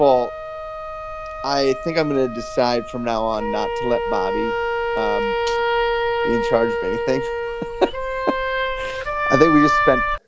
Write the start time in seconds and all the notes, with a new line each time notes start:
0.00 D#5
3.38 A#4
7.92 C5
9.05 D5